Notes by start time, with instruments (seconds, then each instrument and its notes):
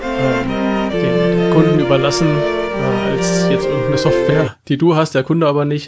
0.00 cello A3, viola C4, violin C5 F5
0.46 cello G3, violin A#4 D#5
0.89 cello F3, viola F4, violin A4 D5
1.37 violin D#5
1.79 cello A#3, violin A#4 D5
2.26 cello A3
2.71 cello G3, viola G4
2.91 violin D#5
3.12 cello F3, violin D5
3.61 cello D#3, violin C5
4.04 cello C3, viola F4, violin A4
4.28 viola D#4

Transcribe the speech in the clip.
ähm, den, den Kunden überlassen, äh, als jetzt irgendeine Software, die du hast, der Kunde aber nicht.